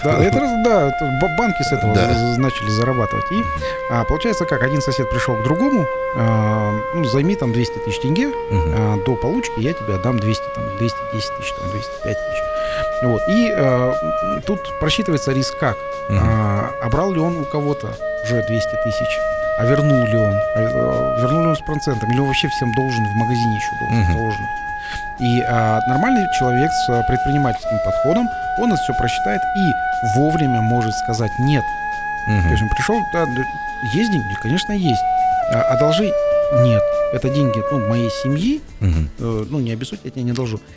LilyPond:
\new Staff \with { instrumentName = "flute" } { \time 4/4 \tempo 4 = 50 f''2 cis''4 c''4~ | c''2 ais'2 | cis''2 dis''2 | cis''2. dis''4~ |
dis''2 gis''2~ | gis''4 fis''2 e''8 fis''8~ | fis''2 gis''2~ | gis''4 fis''8 e''8 d''4 cis''4 | }